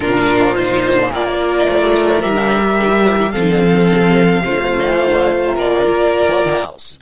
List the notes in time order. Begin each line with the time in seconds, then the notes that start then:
0.00 A#2 D4 F4 A#4
0.55 D#4 C5
1.11 A#3 F4 A#4 D5
1.68 A3
2.21 G3 G4 E5
3.31 F3 C4 A4 F5
4.44 A3 F4 C5
5.55 A#3 A#4 D5